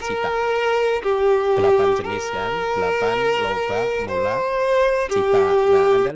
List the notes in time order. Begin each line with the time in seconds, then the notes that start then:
0.00 A#4
1.02 G4
2.04 A#4
4.08 C5
5.08 G4